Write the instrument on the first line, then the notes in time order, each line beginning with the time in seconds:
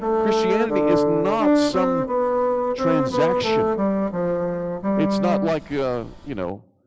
bassoon
0.00 A3
0.68 D3
1.38 D4
1.72 C4
2.06 B3
2.77 C4
3.10 B3
3.42 A3
3.76 G3
4.11 F3
4.82 G3